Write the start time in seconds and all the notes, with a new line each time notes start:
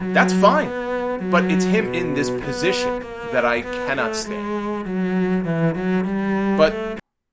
0.00 F#3
0.61 B3
1.19 F#3
1.80 B2
2.44 B3
3.01 A#3
3.62 B3
3.96 A3
4.25 G#3
4.85 F#3
5.45 E3
5.75 F#3
6.04 G3
6.66 A3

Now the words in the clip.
That's fine. But it's him in this position that I cannot stand. But